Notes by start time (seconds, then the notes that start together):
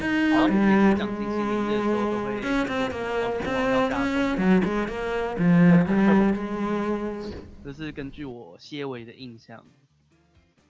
0.00 D#4
0.49 G3
0.96 G#3
2.43 C#4
2.68 C4
2.90 A#3
3.45 C4
3.91 C#4
4.37 F#3
4.64 G#3
4.88 A#3
5.38 F3
5.86 G3
6.33 G#3